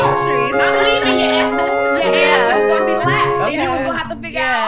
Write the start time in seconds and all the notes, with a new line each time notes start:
0.00 C#3 F4 G#4 C#5
0.47 C#4 G#4 C#5 F5
0.99 C4 D#5 F#5
1.50 C#4 C#5 F5
2.01 F#3 A#4 D#5
2.50 G#3 G#4 C5
2.79 F#4
3.02 C#3 F4 G#4 C#5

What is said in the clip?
groceries. I'm leaving you, Ethel. Your Yeah. ass is gonna be left. And you Okay. was gonna have to figure Yeah.